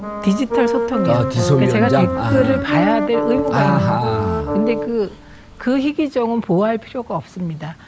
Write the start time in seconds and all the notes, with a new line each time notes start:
0.00 G#3
0.49 A#3
0.90 C4
1.34 F3
1.79 C4
2.23 C#4
2.67 D4
3.11 D3
3.57 G3
3.99 A3
4.45 D3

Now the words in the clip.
디지털 소통위원장. 아, 디소 그러니까 제가? 댓글을 아하. 봐야 될 의무가 있는 아하. 거죠. 근데 그, 그 희귀종은 보호할 필요가 없습니다.